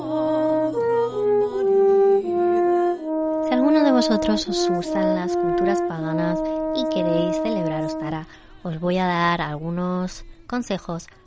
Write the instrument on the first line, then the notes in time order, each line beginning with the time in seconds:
horn
0.00 D#4
0.73 A#4
1.12 G#4
1.51 G4
2.23 F4
2.96 D#4
4.46 F4
4.82 D#4
5.19 F4
5.96 D#4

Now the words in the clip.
Si alguno de vosotros os gustan las culturas paganas y queréis celebrar Ostara, os voy a dar algunos consejos